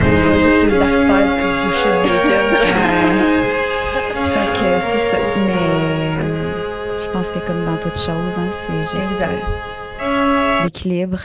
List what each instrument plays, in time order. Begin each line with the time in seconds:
0.00 double bass G#3, cello D#4, violin G#4 C5
0.68 cello C#4, double bass C#4, violin F5
1.39 cello G#4, violin C#5
1.73 double bass B3
2.05 double bass A#3, cello A#4, violin G5
2.75 double bass G#3, cello D#4, violin C5 G#5
3.42 cello G#4
4.13 double bass C#4, violin C#5 F5
4.50 double bass C4
4.80 double bass A#3, cello A#4
5.21 double bass G#3
5.51 double bass F#3, violin D#5
6.20 double bass G#3, cello G#4, violin C5
9.98 double bass C#4, violin C#5 E5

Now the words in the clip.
Ouais, je vois juste tes artères tout bouchées de bacon. Ouais. fait que c'est ça. Mais euh, je pense que comme dans toute chose, hein, c'est juste Exact. euh, l'équilibre.